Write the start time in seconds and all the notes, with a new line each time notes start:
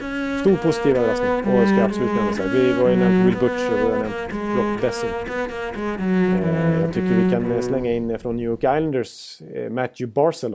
0.00 C#4
0.48 A#3
0.95 B3
1.43 G3
1.89 G#3
2.38 C#4
2.85 F#3
3.33 B3
4.05 A#3
4.31 G#3
4.78 A#3
5.28 B3
5.49 A#3
5.75 G#3
5.98 F#3
6.42 E3
6.94 F#3
7.42 B2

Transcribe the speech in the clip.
Stor positiv överraskning. Och ska absolut nämnas här. Vi har ju nämnt Will Butch och vi har nämnt Brock Besser. Eh, jag tycker vi kan eh, slänga in eh, från New York Islanders eh, Matthew Barzell